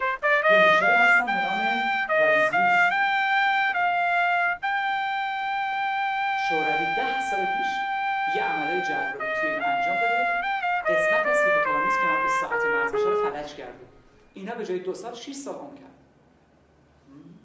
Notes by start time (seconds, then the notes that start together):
0.00 C5
0.22 D5
0.42 D#5
0.81 F5
1.26 G5
2.08 D#5
2.52 F5
2.91 G5
3.74 F5
4.62 G5
9.19 D#5
9.59 F5
10.42 G5
10.61 F5
10.84 D#5
11.24 D5
11.65 C5
12.50 A#4
12.93 G#4